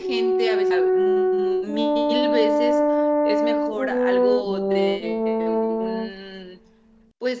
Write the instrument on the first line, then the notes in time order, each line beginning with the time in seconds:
horn
0.00 F#4
1.67 D4
3.76 C4
3.88 B3
4.46 G3
5.00 A3